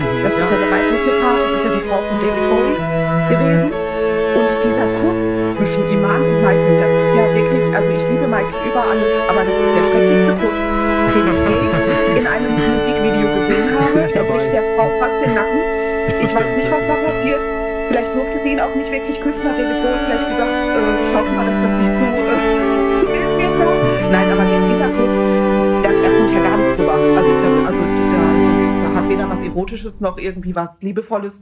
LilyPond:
<<
  \new Staff \with { instrumentName = "violin" } { \time 4/4 \tempo 4 = 65 e''2 dis''4 e''4 | cis''2 b'2~ | b'4~ b'16 cis''4 d''4 e''8.~ | e''16 cis''4 fis''2 e''8.~ |
e''1~ | e''4 fis''2 e''4~ | e''4 d''2 b'4 | a'8 b'16 c''16 a'4 g'2 | }
  \new Staff \with { instrumentName = "violin" } { \time 4/4 b'4 cis''4 b'2 | a'2 gis'2~ | gis'4~ gis'16 a'2 b'8.~ | b'16 a'2.~ a'8.~ |
a'1~ | a'2 b'2 | a'8 g'8 fis'4 a'4 g'4~ | g'4 fis'4 d'2 | }
  \new Staff \with { instrumentName = "viola" } { \time 4/4 gis'2~ gis'8 fis'8 e'4~ | e'1~ | e'2~ e'16 fis'4 e'8.~ | e'4~ e'16 d'2 cis'8.~ |
cis'1~ | cis'4 d'2. | cis'4 a4 d'2 | e'4 d'8 c'8 b2 | }
  \new Staff \with { instrumentName = "cello" } { \time 4/4 e'8 dis'8 cis'4 gis4 e4 | a4 a,4 e2~ | e4~ e16 a4 gis8 fis8 gis8.~ | gis16 a4 d2 a8.~ |
a1~ | a4 d'8 cis'8 b8 a8 g4 | a4 d4 fis4 g4 | c4 d4 g,2 | }
>>